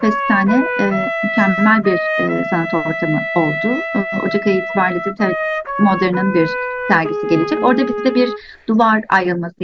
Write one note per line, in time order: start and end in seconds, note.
0.00 0.46 C#5
0.47 0.90 B4
0.90 1.82 E5
1.83 2.28 D#5
2.28 5.17 E5
5.19 5.65 D#5
5.65 6.11 C#5
6.13 7.04 B4
7.04 8.42 G#4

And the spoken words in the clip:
Festane e, mükemmel bir e, sanat ortamı oldu. E, Ocak ayı itibariyle de TED Modern'ın bir sergisi gelecek. Orada bizde bir duvar ayrılması